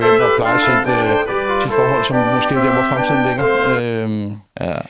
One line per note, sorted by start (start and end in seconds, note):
0.00 0.43 A3
0.00 0.19 A4
0.00 0.18 C5
0.00 0.42 E5
0.18 0.40 G4
0.18 0.40 B4
0.43 0.65 D4
0.43 0.62 F4
0.43 0.87 A4
0.43 0.85 F5
0.62 0.84 C4
0.62 0.83 E4
0.84 1.05 B3
0.84 1.26 D4
0.84 1.04 D5
0.84 1.27 G5
1.04 1.27 A3
1.04 1.25 C5
1.25 1.68 G3
1.25 1.48 G4
1.25 1.67 B4
1.25 1.69 D5
1.48 1.68 F4
1.68 2.10 A3
1.68 2.10 E4
1.68 2.10 A4
1.68 2.12 C5
2.10 2.53 B3
2.10 2.52 D4
2.10 3.36 G4
2.10 2.54 D5
2.52 2.94 C4
2.52 2.97 E5
2.94 3.36 B3
2.94 3.38 D4
2.94 3.38 G5
3.36 3.80 A3
3.36 3.80 C4
3.36 3.78 C5
3.36 3.80 F5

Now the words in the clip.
hjem og pleje sit, øh, sit forhold, som måske er der, hvor fremtiden ligger. Øhm, Ja.